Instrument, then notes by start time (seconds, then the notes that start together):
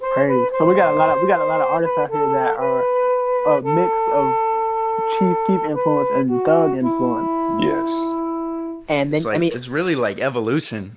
saxophone
0.00 C5
0.26 B4
0.50 C5
1.81 B4
2.08 A4
2.57 B4
3.62 A4
5.72 B4
6.25 F#4
6.78 E4